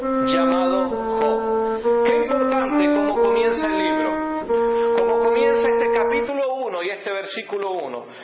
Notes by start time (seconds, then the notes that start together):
0.00 C4
0.90 A3
1.82 A#3
2.26 C4
2.69 D4
3.14 A#3
3.56 D#4
4.47 A#3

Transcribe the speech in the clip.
llamado Job. Qué importante cómo comienza el libro. Como comienza este capítulo 1 y este versículo 1,